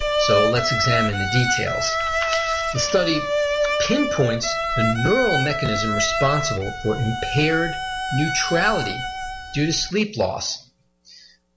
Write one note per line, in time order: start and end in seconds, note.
0.00 0.53 D5
0.56 1.11 E5
1.12 1.65 F#5
1.65 2.74 E5
2.74 4.40 D5
4.42 4.95 E5
4.95 5.49 F#5
5.49 6.59 E5
6.61 9.91 F#5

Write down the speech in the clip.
so let's examine the details. The study pinpoints the neural mechanism responsible for impaired neutrality due to sleep loss.